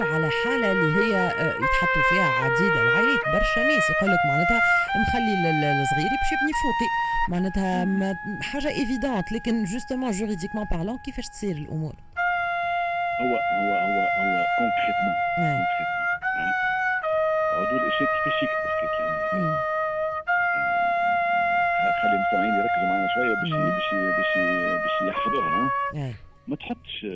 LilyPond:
\new Staff \with { instrumentName = "trumpet" } { \time 4/4 \tempo 4 = 74 ais'2 c''4 ais'4 | dis''4 f''4 g''2 | ais''4 gis''2.~ | gis''2. f''4~ |
f''1 | fis''4 dis''2.~ | dis''4 f''2.~ | f''4 dis''2 cis''4 | }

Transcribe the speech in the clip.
على حالة اللي هي آه، يتحطوا فيها عديد العائلات. برشا ناس يقول لك معناتها مخلي الصغير باش يبني فوقي. معناتها حاجة évidente لكن justement juridiquement parlant كيفاش تصير الأمور؟ هو هو هو هو concrètement concrètement عدول الاشياء كيفاش يكتبوا حكايه الهواء آه خلي المستمعين يركزوا معنا شوية باش باش باش باش يحفظوها ما تحطش